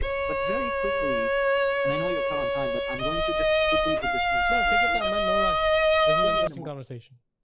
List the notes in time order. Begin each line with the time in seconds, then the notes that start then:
0.01 C#5
2.99 D#5
4.02 F5
5.00 D#5